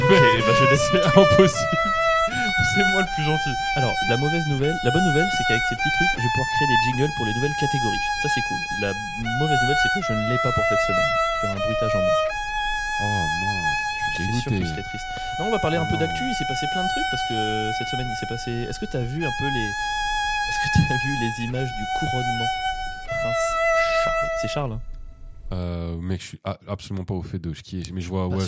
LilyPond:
\new Staff \with { instrumentName = "violin" } { \time 4/4 \tempo 4 = 78 b'8 cis''8 d''4 e''4 fis''4 | g''2 fis''4. g''8 | a''4 gis''2. | fis''4 e''2 dis''4 |
gis''2. fis''4~ | fis''1~ | fis''4 gis''2. | fis''2 e''2 | }